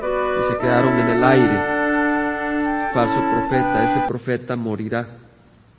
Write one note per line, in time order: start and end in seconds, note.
0.00 0.58 B3
0.00 0.58 F#4
0.00 0.58 B4
0.00 0.59 D5
0.58 1.16 C#4
0.58 1.16 E4
0.58 3.49 A4
0.58 1.16 E5
1.16 2.90 D4
1.16 2.91 D4
1.16 2.62 F#5
2.64 2.93 G5
2.90 3.48 C#4
2.90 3.48 E4
2.90 3.51 A5
3.48 4.09 B3
3.48 4.06 D4
3.48 4.07 B4
3.48 4.09 G5